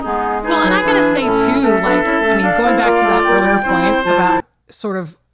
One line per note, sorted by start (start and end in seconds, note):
0.00 0.62 G#3
0.00 0.42 B3
0.00 0.40 D#4
0.00 0.43 G#4
0.42 0.82 D#4
0.42 1.20 G#4
0.42 1.20 B4
0.62 0.82 F#3
0.82 1.22 E3
0.82 1.23 D4
1.20 1.61 A2
1.20 1.83 C#4
1.20 1.60 E4
1.20 1.60 A4
1.61 1.81 A3
1.61 2.82 A4
1.61 2.41 E5
1.82 2.02 B3
1.82 2.03 D4
2.03 2.20 C#4
2.03 2.23 E4
2.20 2.40 A3
2.20 2.40 C#4
2.40 2.60 D4
2.40 2.63 D4
2.40 3.21 F5
2.63 2.83 C4
2.63 2.83 E4
2.82 3.03 A#3
2.82 3.63 F4
2.82 3.62 D5
3.03 3.23 A3
3.23 3.42 A#3
3.23 4.03 G5
3.42 3.62 G3
3.62 4.04 C4
3.62 4.03 E4
3.62 4.40 C5
4.03 4.40 F3
4.03 4.22 F4
4.03 4.40 A5
4.22 4.40 E4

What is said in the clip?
Well, and I gotta say too, like, I mean, going back to that earlier point about sort of